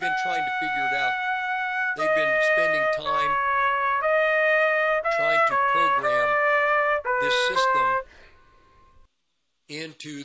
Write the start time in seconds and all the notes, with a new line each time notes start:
0.00 F#5
1.98 D#5
3.04 C#5
4.01 D#5
5.04 E5
5.50 C#5
6.02 D5
7.05 B4
7.54 C5